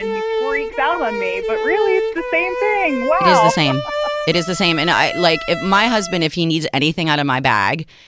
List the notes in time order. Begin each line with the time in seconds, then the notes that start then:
0.00 A4
0.72 A#4
1.42 A4
2.16 B4
2.87 C5
3.57 D5
4.31 E5